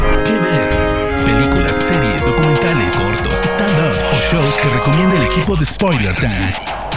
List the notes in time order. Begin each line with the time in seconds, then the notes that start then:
0.00 C4 D#4 G#4 D#5
1.07 C#4 F5
1.64 C4 D#4
2.18 A#3 F4 C#5
2.72 G#3
3.27 F#3 A#4 D#5
4.36 G#3 G#4 C5
4.92 F#4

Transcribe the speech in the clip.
qué ver. Películas, series, documentales, cortos, stand-ups o shows que recomienda el equipo de Spoiler Time.